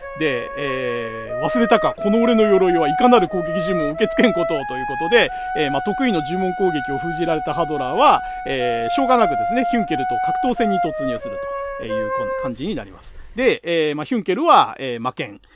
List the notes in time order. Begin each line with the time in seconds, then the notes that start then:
0.00 C#5
1.27 D#5
1.97 E5
2.60 F#5
3.26 D#5
3.93 E5
4.58 G#5
5.26 F#5
8.57 F5
9.85 F#5
10.55 F5
10.86 D#5
11.19 C#5
11.88 C5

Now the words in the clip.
で、えー、忘れたか、この俺の鎧はいかなる攻撃呪文を受け付けんことということで、えー、まあ、得意の呪文攻撃を封じられたハドラーは、えー、しょうがなくですね、ヒュンケルと格闘戦に突入するという感じになります。で、えー、まあ、ヒュンケルは、えー、魔剣。